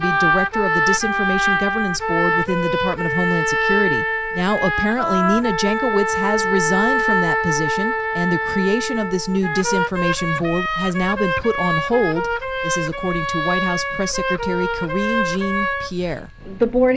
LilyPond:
\new Staff \with { instrumentName = "oboe" } { \time 4/4 \tempo 4 = 121 g'4 a'4 g'2 | a'4 b'4 a'2~ | a'4 gis'4 e'4 a'4~ | a'1~ |
a'2. gis'8 ais'8 | c''8 cis''8 dis''4 cis''8 c''8 cis''4 | gis'8 ais'8 c''4 cis''2~ | cis''8 c''8 ais'4 c''4 cis''4 | }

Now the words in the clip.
be director of the Disinformation Governance Board within the Department of Homeland Security. Now, apparently, Nina Jankowicz has resigned from that position, and the creation of this new disinformation board has now been put on hold this is according to White House Press Secretary Karine Jean Pierre. The board